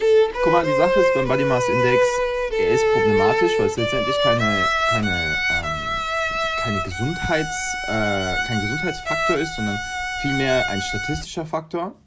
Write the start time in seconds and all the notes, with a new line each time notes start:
0.00 A4
0.34 B4
0.62 C5
1.25 B4
2.50 A4
3.77 D5
4.38 E5
5.03 F#5
5.62 E5
6.90 F#5
9.05 E5
9.36 F#5